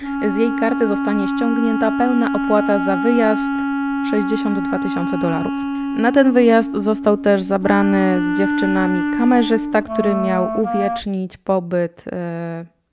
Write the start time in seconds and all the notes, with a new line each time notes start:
0.00 C#4
7.60 D4
9.86 A3
10.62 A#3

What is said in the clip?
z jej karty zostanie ściągnięta pełna opłata za wyjazd, 62 tysiące dolarów. Na ten wyjazd został też zabrany z dziewczynami kamerzysta, który miał uwiecznić pobyt e,